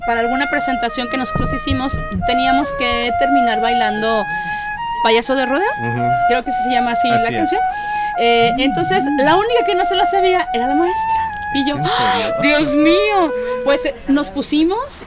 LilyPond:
\new Staff \with { instrumentName = "flute" } { \time 4/4 \tempo 4 = 138 f''2 dis''2~ | dis''4 f''4 cis''4 f''4 | fis''4 gis''2 ais''4 | gis''4.~ gis''16 f''4 fis''4 f''16~ |
f''8. fis''4 gis''4 f''4 fis''16~ | fis''8. gis''4 f''2~ f''16 | fis''4 a''4 gis''4 fis''4 | e''4 d''4 cis''8 b'4. | }